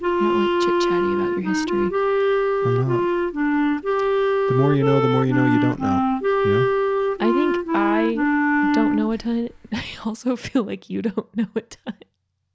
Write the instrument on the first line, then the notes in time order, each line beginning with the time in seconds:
clarinet
0.00 F4
1.42 D#4
1.66 F4
1.90 G4
2.85 F4
3.32 D4
3.83 G4
4.78 A4
5.26 D4
5.76 C4
6.20 G4
7.18 F4
7.64 E4
8.13 D4